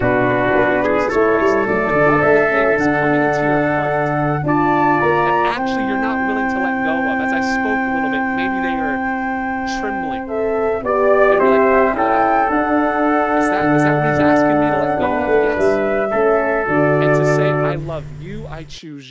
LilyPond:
<<
  \new Staff \with { instrumentName = "flute" } { \time 4/4 \tempo 4 = 108 b'2 cis''4 d''4 | e''4 fis''2. | a''4 ais''4 g''2~ | g''1~ |
g''2~ g''8 e''4 d''8~ | d''8 e''4 g''4 fis''4.~ | fis''1 | e''2 d''2 | }
  \new Staff \with { instrumentName = "trumpet" } { \time 4/4 fis'4. gis'8 a'2~ | a'1 | d''2 c''2~ | c''1~ |
c''2.~ c''8 d''8~ | d''8 c''4 a'2~ a'8~ | a'2. b'4~ | b'4 a'2. | }
  \new Staff \with { instrumentName = "horn" } { \time 4/4 d'2 e'4 a8 d'8~ | d'8 cis'8 d'2. | f'2 e'2~ | e'1~ |
e'2~ e'8 a'4 g'8~ | g'4. e'4 d'4.~ | d'1~ | d'4 cis'4 fis'2 | }
  \new Staff \with { instrumentName = "tuba" } { \time 4/4 b,4 b4 a8 g8 fis8 d8 | a4 d2. | d'4 ais4 c'2~ | c'1~ |
c'2.~ c'8 b8~ | b8 c'4 cis'4 d'4.~ | d'8 d4 d'4 cis'8 b8 a8 | g4 a4 d2 | }
>>